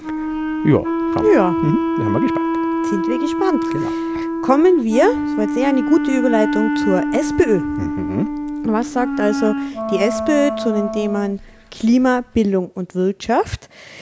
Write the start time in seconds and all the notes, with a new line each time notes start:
0.00 D#4
0.80 E4
4.86 D4
8.91 C#4
9.72 A3